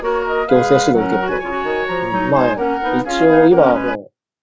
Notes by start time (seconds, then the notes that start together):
0.00 A#3 F#4 A#4 C#5
0.26 D#5
0.47 G#3 G#4 B4 F5
0.92 F#3 C#4 A#4 F#5
1.19 F#4
1.27 B4 G#5
1.39 C#3 F4 C#5
1.50 F#4
1.63 D#3
1.86 F3 A#5
2.10 F#3 D#4
2.33 G#3 C5 G#5
2.55 A#3 C#4 A#4 F#5
2.81 B3 D#4
3.04 C#4 F4 G#4 F5
3.26 B3 D#4
3.48 A#3 C#4 A#4 F#5
3.71 G#3 B4 G#5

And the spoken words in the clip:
行政指導を受けて、うん、まあ、一応今はも